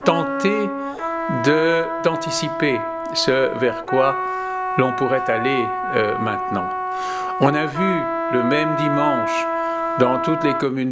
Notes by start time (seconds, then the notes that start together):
0.02 C#4
0.98 E4
3.87 F#4
7.74 E4